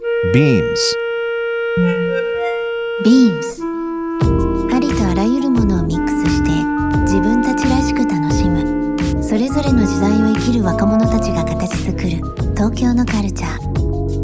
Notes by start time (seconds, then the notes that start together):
0.00 A#4
3.57 E4
5.89 D4
9.42 C#4
10.59 A3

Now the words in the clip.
Beams ビームスありとあらゆるものをミックスして自分たちらしく楽しむ。それぞれの時代を生きる若者たちが形作る。東京のカルチャー。